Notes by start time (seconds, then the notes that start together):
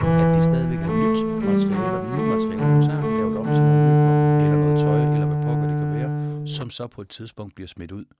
0.01 E3
0.88 A3
1.41 G3
1.74 F#3
2.17 A3
2.59 D3
3.02 A3
3.44 D3